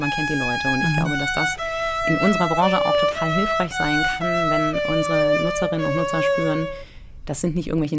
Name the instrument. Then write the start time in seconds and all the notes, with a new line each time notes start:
violin
0.00 G#5
1.04 F#5
1.58 E5
2.61 D5
3.14 E5
3.70 F#5
4.20 E5
4.73 D5
5.78 C#5